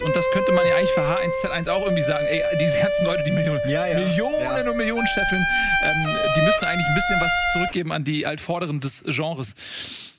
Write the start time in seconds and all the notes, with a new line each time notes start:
0.00 C5
1.65 D5
4.95 G5
6.04 D#5
6.60 F5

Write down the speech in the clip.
Und das könnte man ja eigentlich für H1Z1 auch irgendwie sagen, ey, diese ganzen Leute, die Millionen, Ja, ja. Millionen Ja. und Millionen scheffeln, ähm, die müssten eigentlich ein bisschen was zurückgeben an die Altvorderen des Genres.